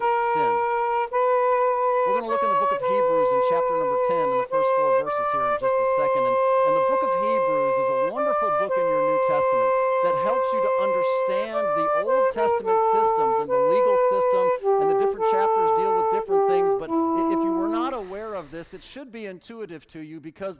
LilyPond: \new Staff \with { instrumentName = "saxophone" } { \time 4/4 \tempo 4 = 107 ais'2 b'2 | cis''4 b'2. | c''4 d''4 c''2~ | c''2~ c''8 d''4 c''8~ |
c''1~ | c''8 d''4 c''8 ais'8 a'4. | b'2 g'4 a'4~ | a'4 g'4 e'2 | }